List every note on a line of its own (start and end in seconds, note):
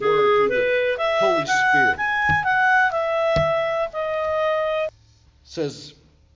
0.00 0.49 G#4
0.49 0.97 B4
0.97 1.46 E5
1.46 1.95 F#5
1.96 2.44 G#5
2.44 2.91 F#5
2.91 3.88 E5
3.92 4.89 D#5